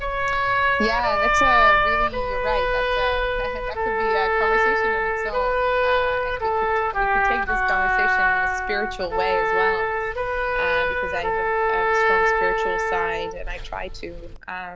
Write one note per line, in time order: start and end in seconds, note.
0.00 1.02 C#5
1.02 2.09 D5
2.12 3.73 B4
3.75 5.32 A4
5.32 6.39 B4
6.40 6.94 A4
6.94 7.46 G4
7.46 9.07 F#4
9.10 10.15 A4
10.15 11.22 B4
11.22 13.36 A4